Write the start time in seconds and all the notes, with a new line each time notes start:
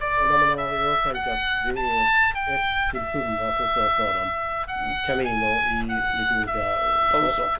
0.00 D5
0.57 E5
1.13 F#5
1.75 A5
2.34 G5
2.94 E5
4.67 F#5
5.24 G#5
5.88 F#5
6.46 E5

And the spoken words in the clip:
och när man har i åtanke att det är 1 till 100 som står på dem. Kaniner i lite olika... eh, Poser.